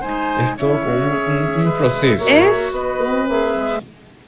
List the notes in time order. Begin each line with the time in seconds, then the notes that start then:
0.00 G#3 D#4 C5 G#5
0.56 C#4 E4 C#5 E5
0.85 F#4
1.09 G#4
1.63 G#3 B4
2.17 A#3 F#4 C#5
2.71 B3 B4 D#5
3.28 A#3 G#4 E5
3.56 G#3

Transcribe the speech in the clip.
Es todo como un, un proceso. Es un